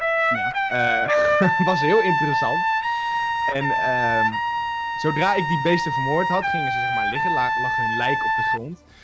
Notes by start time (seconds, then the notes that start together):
0.00 E5
0.34 F#5
0.54 G5
0.71 F#5
1.07 D5
1.42 A5
2.82 A#5
3.59 A5
4.32 A#5
6.42 G5
7.14 A5